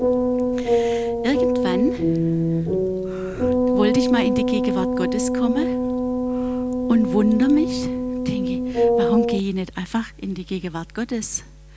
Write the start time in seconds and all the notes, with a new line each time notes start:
0.00 B3
0.65 A#3
1.33 B3
1.98 E3
2.68 F#3
3.39 B3
8.74 A#3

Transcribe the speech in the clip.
Irgendwann wollte ich mal in die Gegenwart Gottes kommen und wundere mich, denke ich, warum gehe ich nicht einfach in die Gegenwart Gottes?